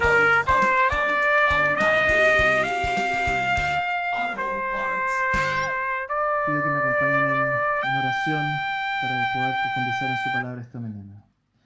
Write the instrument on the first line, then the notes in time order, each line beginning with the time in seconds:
trumpet
0.00 A#4
0.46 C5
0.89 D5
1.76 D#5
2.63 F5
4.37 C5
6.09 D5
7.82 G5